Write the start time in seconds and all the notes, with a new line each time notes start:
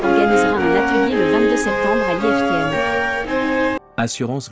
0.00 C#4 F4 G#4 F5
0.27 C4 D#4
0.55 A#3 C#4 A#4 F#5
1.09 C4 D#4 G#4 G#5
1.63 G#3 G#4 C5
2.17 C#4 C#5 F5
2.71 A#3 A#4 G5
3.24 C4 D#4 C5 G#5